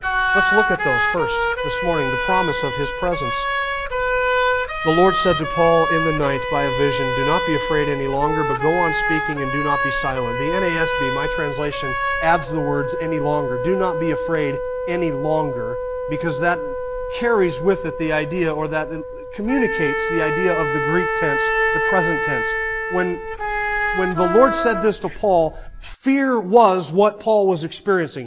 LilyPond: \new Staff \with { instrumentName = "oboe" } { \time 4/4 \tempo 4 = 77 fis'4 gis'8 ais'8 b'2 | cis''4 b'4 dis''4 cis''4 | b'2~ b'8 a'8 gis'4 | cis''4 b'2 cis''4 |
b'1~ | b'1~ | b'4 a'2.~ | a'2 gis'4 e'4 | }